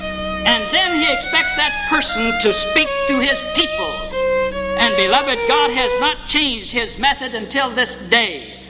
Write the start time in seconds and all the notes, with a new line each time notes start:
0.00 D#5
0.83 F5
1.22 F#5
1.63 G#5
2.08 F5
2.45 D#5
2.84 C#5
3.27 D#5
4.11 C5
4.51 C#5
5.32 A#4
5.74 B4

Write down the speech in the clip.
and then he expects that person to speak to his people. And beloved, God has not changed his method until this day,